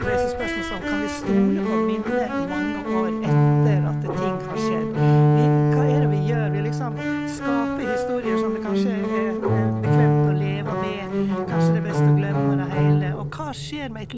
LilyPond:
\new Staff \with { instrumentName = "double bass" } { \time 4/4 \tempo 4 = 146 b4 e'4 d'4 g4 | a4 b8 cis'8 d'4 a4 | d2 fis4 a4 | d1~ |
d4 d'4 cis'4 b4 | a4 g4 a4 a,4 | d2 fis4 g8 fis8 | e4 d4 cis4 d4 | }